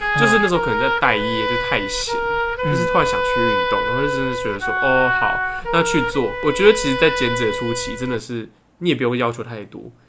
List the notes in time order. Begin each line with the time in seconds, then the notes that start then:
0.00 G#4
0.54 A#4
1.01 B4
2.07 A#4
2.57 B4
4.59 F#4
5.64 A#4
6.12 B4